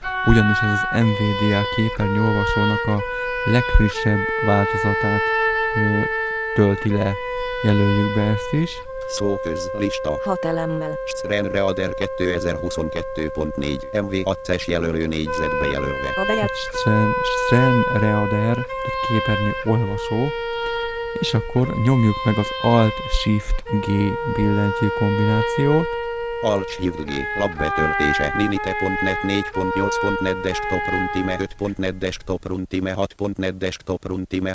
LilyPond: \new Staff \with { instrumentName = "oboe" } { \time 4/4 \tempo 4 = 61 fis'4 b'4 ais'4 b'4 | a'2. b'4~ | b'4 c''2.~ | c''2.~ c''8 b'8 |
c''4 b'2 c''4 | ais'2 c''2 | ais'2.~ ais'8 gis'8 | g'4 gis'4 ais'4 gis'4 | }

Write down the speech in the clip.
ugyanis ez az MVDA képernyő olvasónak a legfrissebb változatát ö, tölti le. Jelöljük be ezt is. Szóköz, lista, Hat elemmel. Stren Reader 2022.4, MV Acces jelölő négyzet bejelölve. A bejel... Hát Stren, Stren Reader, tehát képernyő olvasó. És akkor nyomjuk meg az Alt-Shift-G billentyű kombinációt. Alt Shift G, lab betöltése, ninite.net 4.8.net desktop runtime 5.net desktop runtime 6.net desktop runtime